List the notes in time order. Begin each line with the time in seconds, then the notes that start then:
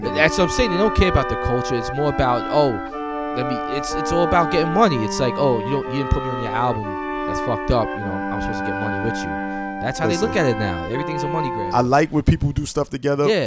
0.00 D4 F#4 D5 A5
0.50 C#4
0.97 B3 G5
1.94 C#4 E4 E5
2.89 D4 A4 D5 F#5
3.87 A#3 D4 G5
4.35 A3
4.83 G3 G4 A#5
5.80 C4 D#5 A5
6.80 D4 F#4 D5
7.75 C5 G5
7.99 G3 D4 B4
9.93 C4 E4 C5
10.87 F3 F4 A5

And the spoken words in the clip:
To do. That's what I'm saying. They don't care about the culture. It's more about oh, let me. It's it's all about getting money. It's like oh, you don't you didn't put me on your album. That's fucked up. You know, I'm supposed to get money with you. That's how they look at it now. Everything's a money grab. I like when people do stuff together, Yeah.